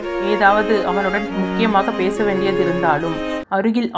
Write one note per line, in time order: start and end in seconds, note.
0.00 0.45 A#3
0.00 0.43 F4
0.00 0.44 A#4
0.00 0.45 C#5
0.44 0.87 C4
0.44 0.87 D#4
0.44 1.29 G#4
0.44 0.87 D#5
0.87 1.29 C#4
0.87 1.73 C#4
0.87 1.31 F5
1.29 1.72 F#3
1.29 1.71 A#4
1.29 2.15 D#5
1.71 2.17 G#3
1.71 2.15 C4
1.71 3.42 G#4
2.15 3.02 C#3
2.15 3.01 F4
2.15 3.00 C#5
3.00 3.43 C4
3.00 3.43 D#4
3.00 3.42 D#5